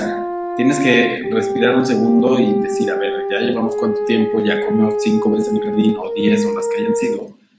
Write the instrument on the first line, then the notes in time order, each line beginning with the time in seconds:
horn
0.00 F4
1.22 G4
3.61 G#4
6.01 A#4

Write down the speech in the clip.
sea, tienes que respirar un segundo y decir, a ver, ya llevamos cuánto tiempo, ya comió cinco veces en el jardín o diez o las que hayan sido.